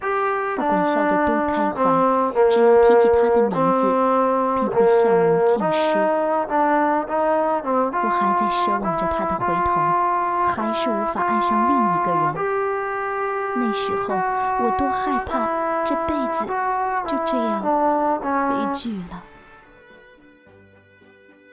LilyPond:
\new Staff \with { instrumentName = "trombone" } { \time 4/4 \tempo 4 = 102 g'4 d'2 c'4 | ais2 c'2 | ais4. dis'4. d'4 | dis'4 c'8 f'4. e'4 |
f'2 e'4 f'4~ | f'4 g'2. | fis'2 e'2 | fis'4 e'4 d'4 cis'4 | }